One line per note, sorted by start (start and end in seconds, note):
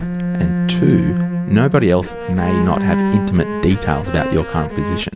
0.00 2.02 F3
2.06 2.37 A#3
2.37 2.68 G#3
2.68 3.35 G3
3.36 3.70 G#3
3.73 4.04 A#3
4.04 4.38 C4
4.40 4.70 A#3
4.70 5.03 G#3